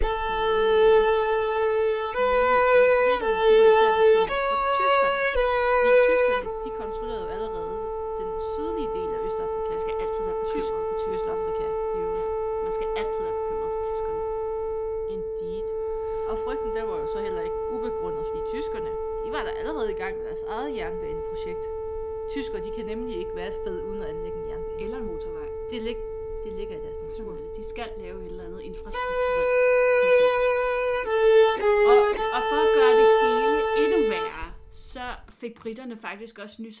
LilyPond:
\new Staff \with { instrumentName = "violin" } { \time 4/4 \tempo 4 = 56 a'2 b'4 a'4 | cis''4 b'4 a'2~ | a'1~ | a'1~ |
a'1~ | a'1~ | a'2. b'4~ | b'4 a'8 gis'8 a'2 | }